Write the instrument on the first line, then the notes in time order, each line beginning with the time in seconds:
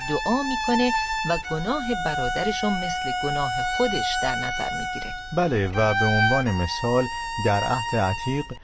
violin
0.00 A5
1.44 F#5
5.73 G5
6.45 A#5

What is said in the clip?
دعا می‌کنه و گناه برادرش رو مثل گناه خودش در نظر می‌گیره. بله و به عنوان مثال در عهد عتیق